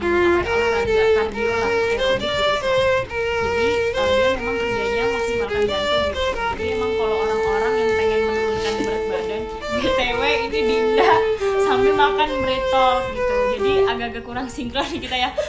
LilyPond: \new Staff \with { instrumentName = "violin" } { \time 4/4 \tempo 4 = 137 f'4 ais'4 a'4 ais'4~ | ais'8 c''8 d''4 c''4 ais'4~ | ais'4 c''4 ais'2~ | ais'8 gis'8 d''4 c''8 ais'8 a'4~ |
a'1~ | a'2 d''8 c''8 ais'4 | a'2 g'2 | c''2 b'4 g'4 | }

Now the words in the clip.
apa ya olahraga kardio lah aerobik gitu istilahnya jadi eh, dia memang kerjanya maksimalkan jantung gitu jadi emang kalau orang-orang yang pengen menurunkan berat badan btw ini Dinda sambil makan bretol gitu jadi agak-agak kurang sinkron kita ya